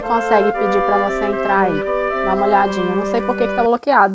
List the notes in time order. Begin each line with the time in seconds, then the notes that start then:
0.00 A3 A4 C5 F5
0.53 B3 G4 D5
1.05 C4 E5
1.31 C5
1.56 G3 B4 D5
1.84 B3 D5
2.09 C4 E5
2.37 C5
2.64 G3 D5
3.18 B4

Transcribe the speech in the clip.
consegue pedir para você entrar aí. Dá uma olhadinha. Não sei por que, que tá bloqueado,